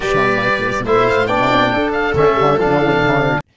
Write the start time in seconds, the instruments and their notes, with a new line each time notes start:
0.00 tuba G3, trombone G4, viola B4, oboe D5
0.85 tuba A3, trombone E4, viola C5, oboe E5
1.07 oboe F5
1.26 tuba B3, trombone D4, viola D5, oboe G5
1.51 tuba C4
1.72 tuba D4, viola A4
1.92 oboe F5
2.15 tuba A3, trombone C#4, oboe E5
2.35 tuba G3
2.58 tuba F3, trombone D4, oboe F5
2.79 tuba E3
3.00 tuba D3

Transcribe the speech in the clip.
Shawn Michaels and Razor Ramon, Bret Hart and Owen Hart,